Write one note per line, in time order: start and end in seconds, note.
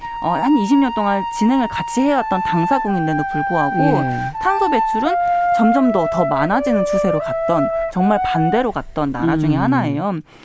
0.00 2.17 A#5
2.17 2.86 A5
2.86 4.31 G5
4.32 5.04 A5
5.04 5.76 F5
5.76 6.49 E5
6.49 7.19 D5
7.19 7.91 E5
7.93 8.65 F#5